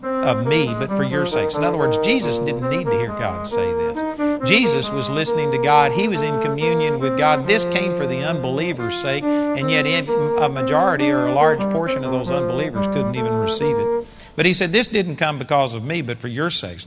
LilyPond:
\new Staff \with { instrumentName = "bassoon" } { \time 4/4 \tempo 4 = 137 c'4 ais8 gis8 g8 f8 dis8 d8 | dis4 ais,4 c'8 ais8 gis4 | ais4 dis'8 d'8 c'8 ais8 gis4 | ais2 a4 ais4 |
c'4 f2. | f'4 d'4 c'4 ais4 | c'4 d'4 ais8 g8 c'8 c8 | f4 g4 a4 ais4 | }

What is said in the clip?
of me, but for your sakes. In other words, Jesus didn't need to hear God say this. Jesus was listening to God. He was in communion with God. This came for the unbeliever's sake, and yet a majority or a large portion of those unbelievers couldn't even receive it. But he said, This didn't come because of me, but for your sakes.